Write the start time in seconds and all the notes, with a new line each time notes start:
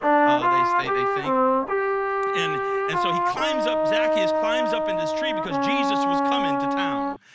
0.02 D4
0.41 F4
0.86 G4
1.24 C4
1.68 G4
2.92 F4
3.38 D#4
5.48 C#4